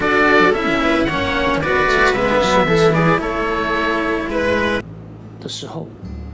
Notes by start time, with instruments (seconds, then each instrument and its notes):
0.00 cello D4 F#4, viola A4, oboe D5
0.52 cello C#4 E4, oboe E5
0.81 viola B4
1.04 cello A#3 C#4, viola C#5, oboe F#5
1.61 cello B3 F#4, viola B4, oboe D5
1.86 cello A3
2.13 cello G#3 B3, oboe E5
2.43 cello F#3
2.66 cello E3 E4, viola A4
2.93 viola G#4, oboe D5
3.18 cello A3, viola A4, oboe C#5
4.28 cello G#3, viola B4, oboe B4